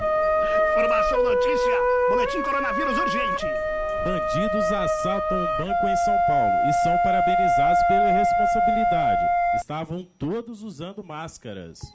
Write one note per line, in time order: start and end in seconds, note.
0.00 1.13 D#5
1.13 2.25 B4
2.25 3.38 C#5
3.39 5.65 D#5
5.67 9.62 F5